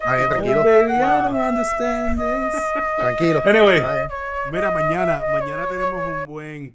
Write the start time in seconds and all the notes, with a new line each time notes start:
0.00 D#5
0.46 E5
0.87 F#5
1.31 E5
2.16 D#5
4.09 C#5
4.52 D#5
4.97 E5
5.19 D#5
5.40 C#5